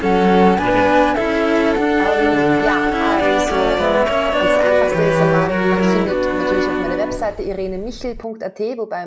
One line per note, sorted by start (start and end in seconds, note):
0.00 0.57 F#3
0.00 0.58 C#4
0.00 0.59 A4
0.00 0.57 F#5
0.57 1.15 B3
0.57 1.16 D4
0.57 1.15 B4
0.57 1.15 G#5
1.15 1.75 E4
1.15 3.16 A4
1.15 1.73 E5
1.21 1.78 C#4
1.73 2.92 D4
1.73 2.32 D4
1.73 3.75 F#5
2.32 2.60 D3
2.61 2.89 D4
2.89 3.18 C#4
2.89 3.19 E4
3.18 3.48 B3
3.18 3.48 D4
3.18 4.04 D5
3.48 3.77 A3
3.48 3.78 C#4
3.77 4.06 G#3
3.77 4.07 B3
3.77 4.33 E5
4.04 4.33 A#3
4.04 4.31 C#4
4.04 4.62 C#5
4.31 4.90 B3
4.31 4.60 D4
4.31 4.90 D5
4.62 4.90 F#4
4.62 5.48 B4
4.90 5.48 E3
4.90 5.50 G4
4.90 6.05 C#5
5.48 6.06 F#3
5.48 5.78 F#4
5.48 6.07 A#4
5.80 6.08 E4
6.05 7.24 B3
6.05 7.24 D4
6.05 7.22 F#4
6.05 7.20 B4